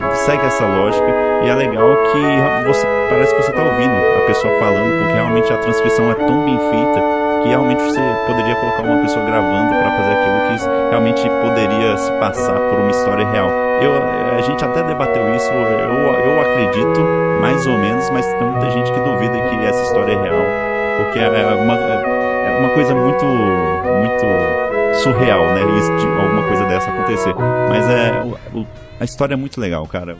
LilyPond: <<
  \new Staff \with { instrumentName = "trumpet" } { \time 4/4 \tempo 4 = 68 cis''4 gis'4 cis''8 dis''8 e''4 | dis''4 e''4 cis''4 fis''4~ | fis''4 a''4 fis''4 g''4 | fis''2 dis''2~ |
dis''4 e''4 dis''4 cis''4~ | cis''4 dis''2 e''4 | fis''4 dis''4 cis''4 dis''4 | e''8 dis''8 cis''2 b'4 | }
  \new Staff \with { instrumentName = "horn" } { \time 4/4 gis'2 a'4 b'8 cis''8 | b'2 a'2~ | a'2. b'4 | cis''2 b'2~ |
b'4 cis''4 b'2 | ais'4 b'2. | cis''4. b'4 ais'8 b'4~ | b'2~ b'8 ais'8 fis'4 | }
  \new Staff \with { instrumentName = "trombone" } { \time 4/4 e'4 dis'4 e'8 fis'8 gis'4 | fis'4 e'2 d'4~ | d'4 e'4 d'2 | cis'2 fis'2~ |
fis'2. gis'4 | fis'2. gis'4 | fis'1 | e'8 fis'8 gis'4 fis'8. e'16 dis'4 | }
  \new Staff \with { instrumentName = "tuba" } { \time 4/4 cis'4 b4 a4 gis8 a8 | b8 a8 gis8 e8 a4 d'4~ | d'4 cis'4 d'4 b4 | ais2 b2~ |
b4 ais4 b4 e4 | fis4 b,4 b8 ais8 gis4 | ais4 b4 fis4 b8 ais8 | gis8 fis8 e4 fis4 b,4 | }
>>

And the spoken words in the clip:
segue essa lógica. E é legal que você parece que você tá ouvindo a pessoa falando, porque realmente a transcrição é tão bem feita que realmente você poderia colocar uma pessoa gravando pra fazer aquilo que realmente poderia se passar por uma história real. Eu, a gente até debateu isso, eu, eu acredito mais ou menos, mas tem muita gente que duvida que essa história é real, porque é uma, é- é uma coisa muito muito surreal, né? Isso de alguma coisa dessa acontecer. Mas é o- o- a história é muito legal, cara.